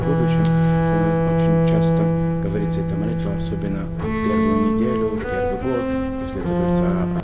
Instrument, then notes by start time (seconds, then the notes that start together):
double bass
0.00 E3
4.02 A3
5.23 B3
5.61 C4
6.43 F3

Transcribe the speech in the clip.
будущем, что очень часто говорится эта молитва, особенно первую неделю, первый год, если это говорится о